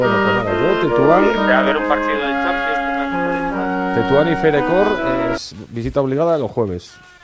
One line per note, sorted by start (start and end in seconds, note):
0.00 0.44 G3
0.00 0.45 G4
0.00 0.43 A#4
0.00 0.86 D#5
0.44 0.88 A3
0.44 1.33 F4
0.44 0.86 C5
0.86 1.08 A#3
0.86 1.75 A#4
0.86 1.32 D5
1.08 1.31 G#3
1.33 1.74 G3
1.33 2.21 D#4
1.33 1.77 D#5
1.74 2.18 G#3
1.74 3.51 G#4
1.74 2.20 C5
2.20 4.52 C#4
2.20 3.11 C#4
2.20 3.08 F5
3.09 3.53 F3
3.09 3.53 G#5
3.53 4.52 F#3
3.53 4.51 A#4
3.53 4.95 F#5
4.51 4.74 B3
4.51 4.94 D#4
4.51 5.18 B4
4.77 4.99 B2
4.94 5.38 C#3
4.94 5.38 E4
4.94 5.38 E5
5.18 5.38 A#4